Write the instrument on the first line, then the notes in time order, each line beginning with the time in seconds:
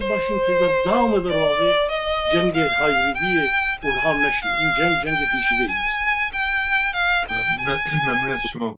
violin
0.00 C5
1.29 D5
1.88 D#5
2.54 F5
3.14 G5
3.82 G#5
4.41 F5
5.06 G5
5.68 G#5
6.32 G5
6.93 F5
7.28 G5
7.58 G#5